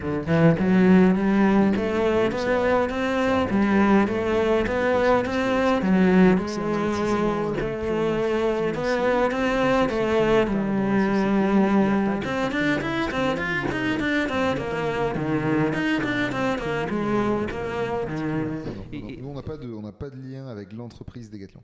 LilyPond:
\new Staff \with { instrumentName = "cello" } { \time 4/4 \tempo 4 = 103 d8 e8 fis4 g4 a4 | b4 c'4 g4 a4 | b4 c'4 fis4 gis4~ | gis4 a2 b4 |
c'4 a4 g2~ | g4 c'8 d'8 e'8 c'8 f'8 dis'8 | d'8 c'8 ais4 dis4 dis'8 d'8 | c'8 ais8 gis4 ais4 dis4 | }